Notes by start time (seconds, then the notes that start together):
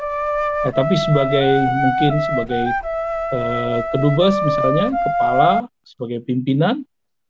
0.00 D5
0.72 E5
1.40 F#5
2.09 E5
2.49 F#5
2.64 G5
2.82 E5
4.20 D5
4.92 F5